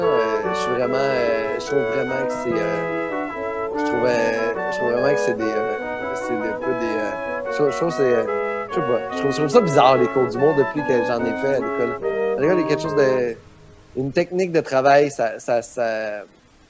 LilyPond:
<<
  \new Staff \with { instrumentName = "trumpet" } { \time 4/4 \tempo 4 = 145 cis''4 d''4 e''2 | fis''4. e''2~ e''8~ | e''4 fis''4 gis''4 a''4 | gis''4 fis''2. |
gis''2 fis''8 e''8 dis''4 | e''4 cis''4 dis''4 e''4~ | e''4 a''4 gis''4 fis''4 | e''4 dis''4 cis''4 c''4 | }
  \new Staff \with { instrumentName = "horn" } { \time 4/4 a'2 b'8 ais'8 gis'4 | cis''4 b'2. | a'2 b'8 cis''8 d''4~ | d''4 cis''4 b'2~ |
b'4 cis''2 b'4~ | b'4 cis''4 a'8 gis'4. | a'8 b'8 cis''4 b'4 a'8 gis'8~ | gis'4 ais'4 gis'8 g'8 gis'4 | }
  \new Staff \with { instrumentName = "trombone" } { \time 4/4 e'4 fis'4 e'2~ | e'4 dis'4 gis'4. fis'8 | e'4 d'4. e'8 fis'8 a8 | b4 fis'4 dis'8 e'8 fis'8 dis'8 |
e'2 fis'2 | gis'4 fis'2 e'8. dis'16 | cis'4 fis'8 e'8 d'4 dis'4 | cis'4 ais4 dis'2 | }
  \new Staff \with { instrumentName = "tuba" } { \time 4/4 a4 fis4 gis4 cis'8 b8 | a4 b4 e4 e'8 d'8 | cis'4 d'8 cis'8 b4 fis4 | gis4 a4 b8 cis'8 dis'8 b8 |
e'8 dis'8 cis'8 b8 ais4 b8 a8 | gis4 ais4 c'4 cis'4 | a8 gis8 fis4 b4 c'4 | cis'4 g4 dis4 gis4 | }
>>